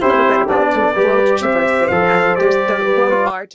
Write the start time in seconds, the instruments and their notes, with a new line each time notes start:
0.00 tuba C4, trombone E4, horn G4, trumpet C5
0.47 tuba B3, trombone D4, trumpet D5
0.73 horn A4
0.93 tuba G3, trombone G4, horn B4
1.40 tuba C4, horn C5, trumpet E5
1.87 tuba F3, trombone A4, trumpet F5
2.35 tuba G3, trombone G4, trumpet D5
2.83 horn B4
3.09 trombone F4